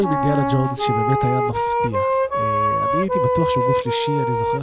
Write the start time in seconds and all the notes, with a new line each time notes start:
0.00 C#4
0.77 G#4
1.51 A#4
1.91 C5
2.29 C#5
3.07 B4
3.83 A#4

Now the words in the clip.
עם אינדיאנה ג'ונס, שבאמת היה מפתיע. אה, אני הייתי בטוח שהוא גוף שלישי, אני זוכר